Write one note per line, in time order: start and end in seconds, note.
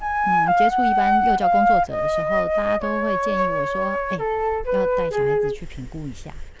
0.00 0.47 G#5
0.47 0.69 F5
0.69 1.39 F#5
1.40 1.86 F5
1.89 2.80 D#5
2.80 4.18 C#5
4.18 4.64 A4
4.65 5.10 B4
5.10 5.57 G#4